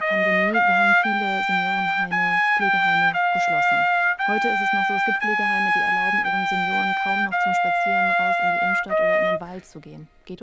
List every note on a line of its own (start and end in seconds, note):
0.00 0.52 D#5
0.53 1.03 F5
1.03 2.07 G5
2.10 2.60 G#5
2.60 3.12 G5
3.13 4.18 F5
4.18 5.20 G5
5.20 6.24 G#5
6.24 7.28 G5
7.31 8.87 F5
8.89 9.41 D#5